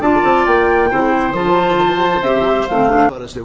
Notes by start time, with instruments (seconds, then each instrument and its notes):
0.00 bassoon D4, clarinet F4, oboe D5, flute A5
0.23 bassoon C4
0.46 bassoon A#3, flute G5
0.89 bassoon C4, clarinet E4, oboe C5
1.33 bassoon F3, clarinet F4, flute A5
2.21 bassoon C4, clarinet G4, flute E5
2.67 bassoon A3, clarinet C4, flute F5
2.89 clarinet D4